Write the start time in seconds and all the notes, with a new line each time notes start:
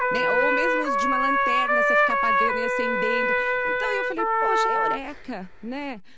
0.00 B4
0.84 C#5
1.67 D5
2.09 C#5
2.48 B4
4.17 A4